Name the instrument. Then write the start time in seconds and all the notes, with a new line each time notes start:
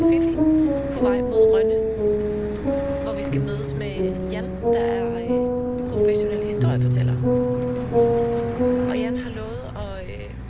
tuba
0.00 E4
0.36 D#4
0.64 C#4
0.99 B3
1.32 A3
1.97 G#3
2.64 C#4
3.30 C#3
3.97 F#3
4.62 A#3
5.27 B3
5.93 G#3
6.59 B2
7.23 B3
7.92 A#3
8.57 B3